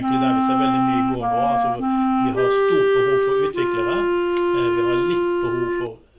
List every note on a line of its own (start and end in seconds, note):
0.00 1.18 C4
1.18 1.76 A#3
1.78 2.34 C4
2.34 3.51 G4
3.53 5.87 F4